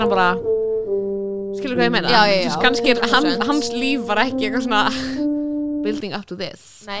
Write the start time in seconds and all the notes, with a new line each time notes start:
0.00 A#3
0.42 A3
0.85 G3
1.74 F3
2.57 A#3
4.29 C4
5.15 D4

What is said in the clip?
hann bara skilur hvað ég meina? Já, já, já, Þú veist, kannski hann, 100%. hans líf var ekki eitthvað svona building up to this Nei.